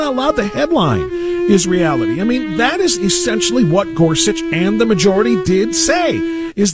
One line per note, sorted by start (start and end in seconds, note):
0.00 0.81 G#4
0.82 1.08 F#4
1.08 1.63 F4
1.63 2.18 E4
2.18 2.72 D#4
2.72 3.81 F4
3.82 4.91 E4
4.91 5.45 F#4
5.46 6.52 E4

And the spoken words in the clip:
out loud. The headline is reality. I mean, that is essentially what Gorsuch and the majority did say, is